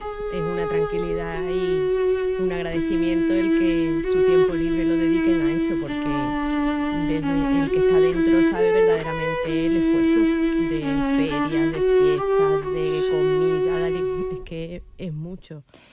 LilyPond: \new Staff \with { instrumentName = "viola" } { \time 4/4 \tempo 4 = 133 gis'2. fis'4~ | fis'2 e'2~ | e'4 fis'4 e'2~ | e'4 d'2. |
cis'4 fis'4 e'4 a'4 | b'4 e'2. | cis'4 d'8 e'8 fis'4 g'4 | fis'1 | }